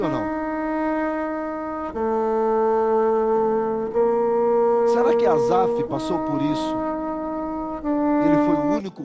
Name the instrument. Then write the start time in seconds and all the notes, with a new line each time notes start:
bassoon
0.00 D#4
1.93 A3
3.92 A#3
5.87 D#4
7.82 D4